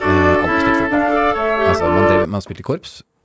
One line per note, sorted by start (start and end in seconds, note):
0.00 0.47 D4
0.00 0.44 F#4
0.00 1.11 A4
0.00 0.44 D5
0.44 0.89 C#4
0.44 0.89 E4
0.44 0.89 E5
0.89 1.09 D4
0.89 1.34 D4
0.89 1.36 F5
1.09 1.54 A4
1.15 1.34 D5
1.34 1.80 A3
1.34 1.78 C#5
1.34 1.80 E5
1.56 1.79 G4
1.78 2.25 D3
1.78 2.25 F4
1.78 2.23 A4
1.78 2.25 D5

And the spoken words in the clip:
Uh, alle spilte fotball. Altså, man, drev, man spilte korps